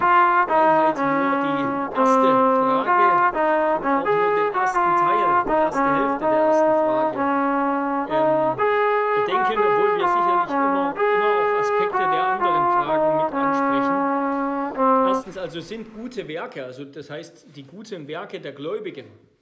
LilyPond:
\new Staff \with { instrumentName = "trombone" } { \time 4/4 \tempo 4 = 126 f'4 dis'4 cis'2 | c'2 f'4 dis'4 | cis'8 gis'4 fis'8 f'4. dis'8 | cis'4 dis'2 cis'4~ |
cis'4 dis'4 gis'4. fis'8 | gis'4 f'4 cis'4 gis'4~ | gis'4 fis'4 f'4 dis'4 | cis'2. c'4 | }